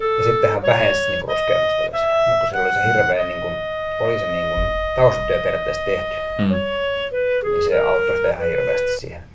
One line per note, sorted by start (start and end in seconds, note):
0.00 0.59 A4
0.62 1.25 C#5
1.27 1.90 D#5
1.91 2.52 E5
2.52 3.15 F#5
3.16 6.47 D#5
6.49 7.11 C#5
7.11 7.42 B4
7.42 7.70 G#4
7.70 8.33 A#4
8.38 8.99 B4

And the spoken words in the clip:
Ja sitten hän vähensi niin ruskea mustavöisenä. Mutta kun sillä oli se hirveä, niin kuin, oli se niin kuin, taustatyö periaatteessa tehty, hmm. Niin se auttoi sitä ihan hirveästi siihen.